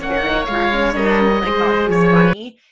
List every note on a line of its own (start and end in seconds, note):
0.00 0.48 A#3
0.00 0.21 C#4
0.00 1.42 C#5
0.00 0.45 F#5
0.21 0.45 D#4
0.45 0.94 G#3
0.45 0.72 F4
0.45 0.92 F5
0.72 0.95 C#4
0.94 1.42 G3
0.94 1.42 A#4
0.94 1.90 D#5
1.44 1.89 G#3
1.44 2.33 G#4
1.44 1.90 C5
1.89 2.33 F3
1.89 2.33 C#5
1.89 2.14 C#5
2.14 2.33 B4